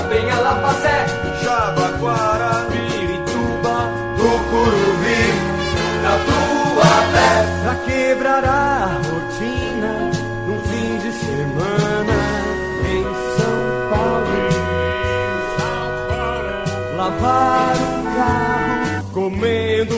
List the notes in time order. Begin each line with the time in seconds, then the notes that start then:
0.00 F#3 A#4 C#5 F#5
2.01 C#4 F4 G#5
12.00 F#3 F#4 A#5
13.00 B3 B4 D#5
17.00 G#3 E4 E5
18.01 A3 A4 F#5
18.52 D#4 E4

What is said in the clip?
Penha, Lapacé, Jabaquara, Pirituba, Tucuruvi, Tatuapé, pra quebrar a rotina. Num fim de semana. Em São Paulo. Lavar o carro comendo